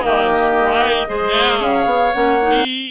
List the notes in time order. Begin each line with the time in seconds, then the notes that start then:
0.00 D#3 A#3 G4 D#5
1.07 G#3 G#4 C5
1.59 C#4 C#5 F5
1.85 B3
2.13 A#3 C#4 F#5
2.41 D#4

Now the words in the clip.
us right now. He